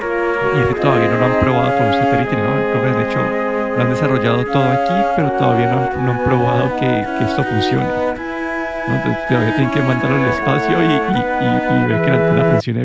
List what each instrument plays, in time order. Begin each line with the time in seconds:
0.00 cello A#3, horn F4, trumpet A#4, flute C#5
0.40 horn F#4
0.72 cello C4, horn F4, trumpet G#4, flute D#5
1.11 horn D#4
1.49 horn C#4, cello C#4, flute F5
2.21 cello G#3, horn C4, flute D#5
4.45 horn C#4, cello C#4, flute F5
5.19 cello A#3, trumpet F#4, flute F#5
5.91 cello B3, horn B3, flute G#5
6.32 horn C#4
6.67 horn D#4, trumpet B4, flute F#5
7.03 cello C#4, horn E4
7.42 cello D#4, horn F#4
7.78 cello B3, horn D#4
8.16 horn E4, cello E4, flute G#5
9.27 cello D#4
9.62 cello C#4, trumpet C#5
10.00 cello B3
10.39 cello A3, flute F#5
11.13 cello B3, horn D#4, trumpet B4
11.87 cello E3, horn G#4, flute E5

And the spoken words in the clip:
y es que todavía no lo han probado con un satélite, ¿no? Creo que han hecho, lo han desarrollado todo aquí, pero todavía no han, no han probado que, que, esto funcione. ¿no? Entonces todavía tienen que mandarlo al espacio y, y, y, ver que la antena funcione